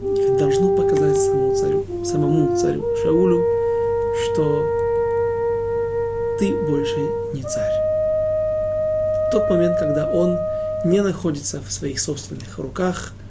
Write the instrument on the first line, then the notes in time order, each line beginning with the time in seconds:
horn
0.00 G4
1.88 F4
2.78 A#4
7.43 D#5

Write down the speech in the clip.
должно показать самому царю, самому царю Шаулю, что ты больше не царь тот момент, когда он не находится в своих собственных руках,